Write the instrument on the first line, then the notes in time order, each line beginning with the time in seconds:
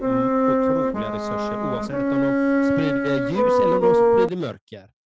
bassoon
0.00 C4
0.93 G#3
1.90 C#4
3.34 B3
3.80 A#3